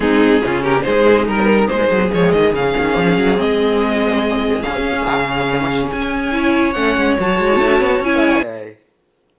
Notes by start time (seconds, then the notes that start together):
0.00 G#3 C4 D#4 G#4
0.43 C#3 C#4 F4
0.62 G4 A#4
0.81 G#3 D#4 G#4 C5
1.27 G3 A#4
1.67 G#3 G#4 C5
1.90 F#3
2.12 F3 G#3 C#5
2.31 D#3 D#5
2.52 C#3 C#4 F5
2.77 D#3
2.96 F3
3.17 F#3
3.36 G#3 C4 D#5
4.61 C#4 F5
5.06 C#3
5.92 C#4 G#5
6.31 E4 C#5
6.72 A3 C#4 F#5
6.96 G#3
7.19 F#3 F#4 A5
7.39 G#3
7.59 A3
7.80 B3
7.99 C#4 E4 G#5